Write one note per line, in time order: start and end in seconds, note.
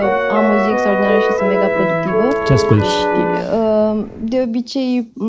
0.00 0.70 A#3
0.00 1.38 F#4
0.00 0.69 C#5
0.00 0.35 F#5
0.35 0.70 E5
0.69 1.05 B3
0.69 2.07 B4
0.69 1.37 D#5
1.06 1.39 A3
1.37 1.73 G#3
1.37 2.76 E4
1.37 2.06 E5
1.73 2.07 E3
2.07 2.44 A3
2.07 2.75 A4
2.07 2.76 C#5
2.44 2.78 G#3
2.75 3.11 F#3
2.75 3.46 D4
2.75 3.44 G#4
2.75 3.45 B4
3.11 3.46 F3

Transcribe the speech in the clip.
am o zi extraordinară și sunt mega productivă. Ce asculti? Și, uh, de obicei,